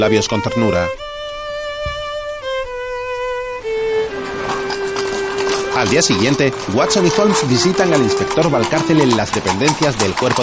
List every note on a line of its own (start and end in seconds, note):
0.00 0.24 A4
0.26 0.47 A#4
0.47 0.96 C5
0.97 2.41 D5
2.41 2.64 C5
2.64 3.61 B4
3.63 4.09 A4
4.09 6.75 G4
6.76 7.49 A4
7.49 7.72 F4
7.72 8.44 G4
8.49 8.70 F4
8.70 9.19 E4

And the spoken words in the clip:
labios con ternura. Al día siguiente, Watson y Holmes visitan al inspector Valcárcel en las dependencias del cuerpo